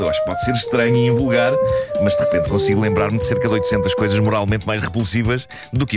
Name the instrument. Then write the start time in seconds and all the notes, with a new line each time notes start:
horn
0.00 D#5
0.30 F5
0.62 A#4
1.24 C5
1.88 D5
2.49 G4
2.79 A4
3.14 B4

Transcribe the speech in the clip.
Eu acho que pode ser estranho e invulgar, mas de repente consigo lembrar-me de cerca de 800 coisas moralmente mais repulsivas do que